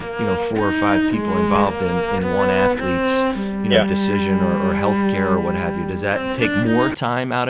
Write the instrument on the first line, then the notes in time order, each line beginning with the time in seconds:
cello
0.00 A#3
0.58 D#4
1.12 G#3
1.67 A#3
2.21 B3
2.79 C4
3.34 G3
6.13 C4
6.38 D4
6.66 D#4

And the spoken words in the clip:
you know four or five people involved in in one athlete's you know yeah. decision or, or health care or what have you does that take more time out